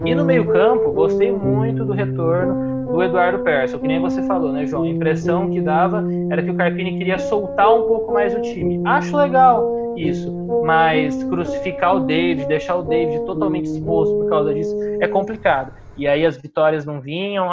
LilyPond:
\new Staff \with { instrumentName = "tuba" } { \time 4/4 \tempo 4 = 126 e4 a4 g4 c4~ | c4 c'4 b2 | c'2 e4 f4~ | f2. cis'4 |
a4 ais4 f2 | ais4 f4 ais4 c'4 | cis'4 c'4 cis'4 ais4 | dis4 gis2. | }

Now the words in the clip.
E no meio-campo, gostei muito do retorno do Eduardo Persson, que nem você falou, né, João? A impressão que dava era que o Carpini queria soltar um pouco mais o time. Acho legal isso, mas crucificar o David, deixar o David totalmente exposto por causa disso é complicado. E aí as vitórias não vinham.